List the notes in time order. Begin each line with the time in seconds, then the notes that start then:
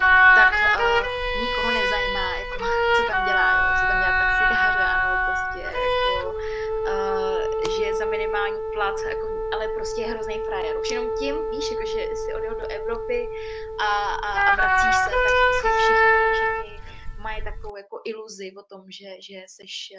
0.00 F#4
0.51 G#4
0.78 A#4
1.02 B4
2.60 A#4
3.11 F#4
5.73 B4
6.23 A4
14.35 G4
14.57 F#4
15.11 B4
15.63 A4